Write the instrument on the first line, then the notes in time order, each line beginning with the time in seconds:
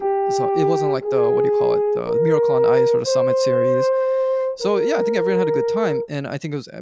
horn
0.00 G4
1.01 G#4
2.05 A#4
3.04 C5
4.59 A#4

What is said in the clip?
so it wasn't like the what do you call it the Miracle on Ice or the Summit series. So yeah, I think everyone had a good time, and I think it was uh,